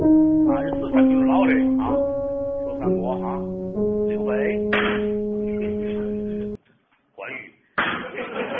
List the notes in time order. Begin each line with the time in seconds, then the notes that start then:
0.00 D#4
0.45 C#4
0.91 C4
1.88 C#4
2.83 F#3
3.75 G#3